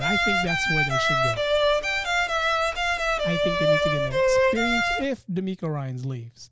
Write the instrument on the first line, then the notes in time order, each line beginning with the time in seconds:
violin
0.00 F5
0.46 G5
0.89 E5
1.36 D5
1.83 G5
2.05 F5
2.28 E5
2.75 F5
2.98 E5
3.18 D5
4.11 C5
4.55 F5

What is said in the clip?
I think that's where they should go. I think they need to get an experience if DeMeco Ryans leaves.